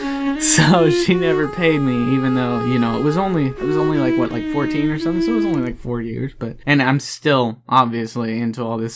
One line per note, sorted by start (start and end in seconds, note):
0.00 0.35 C#4
0.35 0.70 D#4
0.70 1.06 F4
1.11 1.42 F#4
1.42 3.56 G#4
3.57 3.93 F#4
3.93 4.29 E4
4.30 5.00 D#4
5.00 5.71 E4